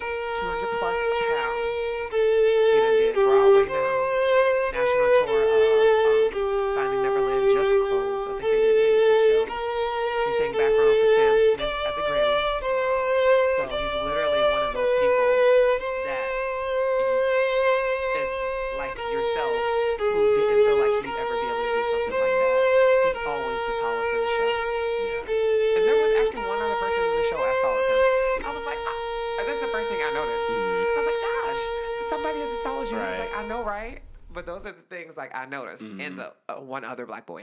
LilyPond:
\new Staff \with { instrumentName = "violin" } { \time 4/4 \tempo 4 = 57 ais'2 a'4 g'8 c''8~ | c''8 b'8 a'4 g'2 | a'4 ais'4 a'4 d''4 | c''4 d''4 b'4 c''4~ |
c''2 ais'4 gis'4 | ais'4 c''4 ais'2 | a'4 ais'4 c''4 ais'4~ | ais'1 | }